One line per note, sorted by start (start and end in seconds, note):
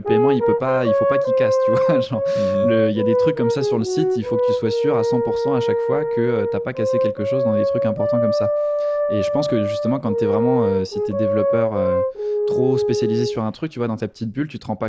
0.04 0.39 G#4
0.39 0.60 A#4
0.64 0.84 C5
0.84 1.24 C#5
1.24 2.08 C5
2.10 2.94 C#5
2.94 3.35 B4
3.35 3.56 A#4
3.56 3.77 G#4
3.79 4.21 F#4
4.21 4.61 B4
4.61 6.70 A#4
6.73 7.14 C5
7.14 7.96 C#5
7.96 10.05 D5
10.05 10.89 A#4
10.91 11.10 G#4
11.10 11.72 C#5
11.72 12.14 C5
12.15 13.41 G#4